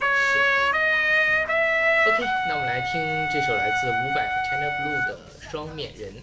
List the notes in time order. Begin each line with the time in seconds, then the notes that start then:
0.00 C#5
0.73 D#5
1.47 E5
2.21 F#5